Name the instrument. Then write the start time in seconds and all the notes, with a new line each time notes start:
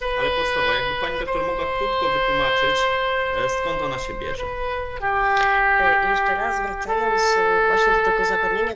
oboe
0.00 B4
1.26 C5
4.38 B4
5.00 G4
6.87 A4